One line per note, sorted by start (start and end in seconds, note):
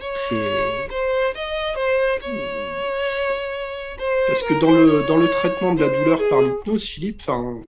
0.00 0.88 C#5
0.90 1.34 C5
1.34 1.75 D#5
1.75 2.19 C5
2.21 3.97 C#5
3.98 4.41 C5
4.41 4.63 A#4
4.65 4.86 C5
4.86 5.75 C#5
5.76 6.18 C5
6.18 6.62 G#4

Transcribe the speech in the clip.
c'est parce que dans le, dans le traitement de la douleur par l'hypnose, Philippe,